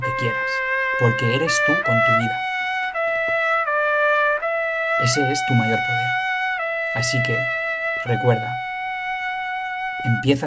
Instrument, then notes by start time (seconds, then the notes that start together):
trumpet
0.01 C5
1.46 D5
1.83 E5
2.20 F#5
2.94 E5
3.65 D5
4.41 E5
5.13 F#5
6.59 E5
8.06 F#5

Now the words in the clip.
que quieras, porque eres tú con tu vida. Ese es tu mayor poder. Así que, recuerda, empieza